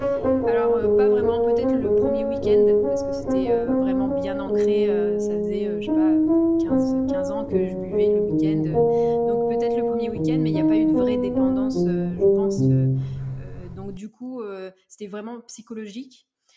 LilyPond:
\new Staff \with { instrumentName = "tuba" } { \time 4/4 \tempo 4 = 148 cis'8 c'8 ais4 gis4 ais4 | c'8 gis8 cis'4 gis4 cis'4 | c'8 ais8 c'4 cis'4 gis4~ | gis2~ gis8 dis'4 e'8~ |
e'8 c'4 cis'4 fis4 gis8~ | gis8 dis4 ais2~ ais8~ | ais4 dis4 dis'4 b4 | c'4 f4 g4 c4 | }